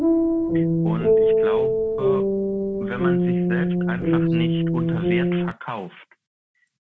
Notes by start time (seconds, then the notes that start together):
0.00 E4
0.49 E3
1.02 A3
2.00 G3
2.98 F3
4.03 E3
5.01 F3